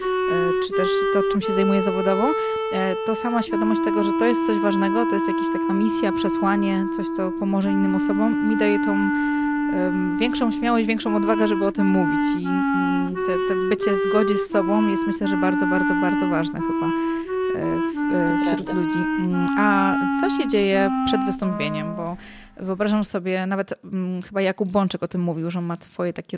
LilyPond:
\new Staff \with { instrumentName = "clarinet" } { \time 4/4 \tempo 4 = 87 fis'4 g'4 a'2~ | a'4 e'2.~ | e'2. d'4~ | d'1 |
e'4 d'4 cis'4 fis'4 | g'4 e'4 d'2 | e'4 fis'8 e'8 d'4 dis'4 | cis'2 c'4 gis4 | }